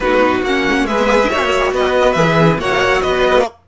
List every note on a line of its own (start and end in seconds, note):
0.00 0.41 B3
0.00 0.45 D#4
0.00 0.87 F#4
0.00 0.41 B4
0.42 0.83 A#3
0.42 0.88 C#4
0.42 0.86 F#5
0.83 1.26 G#3
0.83 1.31 G#4
0.83 1.30 B4
0.83 1.72 E5
1.30 1.72 A#3
1.30 2.16 F#4
1.30 1.73 C#5
1.72 2.15 B3
1.72 2.60 B4
1.72 2.12 D#5
2.12 2.58 E3
2.12 2.59 G#4
2.12 2.55 E5
2.58 3.01 A#3
2.58 3.44 F#4
2.58 3.01 C#5
2.58 3.02 F#5
3.01 3.44 B3
3.01 3.44 B4
3.01 3.44 D#5